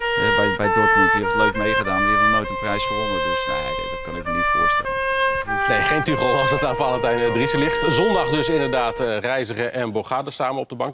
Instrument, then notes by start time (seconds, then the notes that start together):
oboe
0.00 A#4
0.62 A4
1.21 A#4
1.54 C5
1.83 D5
2.42 C5
4.24 D5
4.84 C5
5.46 G4
6.06 C5
6.67 A#4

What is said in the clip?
Bij, bij Dortmund, die heeft het leuk meegedaan, maar die heeft nog nooit een prijs gewonnen. Dus nee, dat kan ik me niet voorstellen. Nee, geen Tuchel als het aan Valentijn Driessen ligt. Zondag dus inderdaad uh, Reiziger en Bogarde samen op de bank.